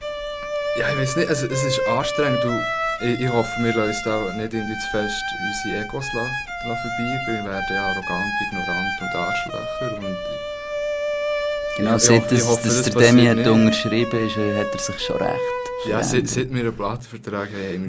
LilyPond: \new Staff \with { instrumentName = "violin" } { \time 4/4 \tempo 4 = 120 d''2. c''4 | d''4 e''4 f''2~ | f''4 g''2. | gis''4 f''2 g''4 |
gis''4 g''4 f''4 dis''4 | d''1~ | d''2 dis''2 | cis''2 b'2 | }